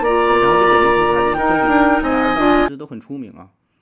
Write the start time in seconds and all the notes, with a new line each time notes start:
0.00 A#3 D5 A#5
0.06 F4
1.33 D#4 A#4 G5
1.67 D4
2.02 C4 D#5 G#5
2.37 D4 F4